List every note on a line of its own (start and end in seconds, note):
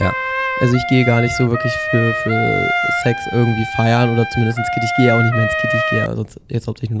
0.00 0.72 C5
0.72 1.48 F5
1.53 2.29 D#5
2.29 3.03 F5
3.03 4.55 G5
4.56 5.31 F5
5.31 6.06 D#5